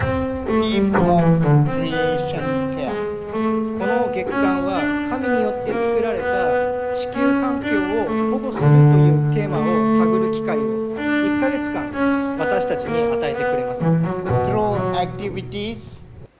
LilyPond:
\new Staff \with { instrumentName = "double bass" } { \time 4/4 \tempo 4 = 126 c'4 a8 g8 f8 e8 d8 c'8 | b4 c'4 gis4 a4 | b4 cis'4 d'4 b4 | ais4 b2 cis'4 |
d'4 a4 d2 | a2. d'4~ | d'4 cis'4 b4 ais4 | b4 e8 fis8 b,4 fis4 | }